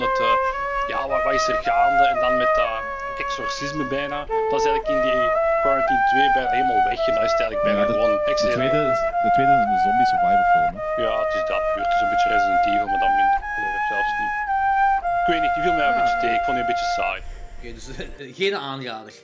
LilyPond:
\new Staff \with { instrumentName = "flute" } { \time 4/4 \tempo 4 = 112 c''4 cis''4 dis''4 f''4 | dis''4 cis''2. | a'4 dis''4 e''4 g''4 | fis''4 e''4 d''2 |
e''4 f''4 fis''4 f''4 | dis''2 f''2 | g''4 gis''2 g''4 | f''1 | }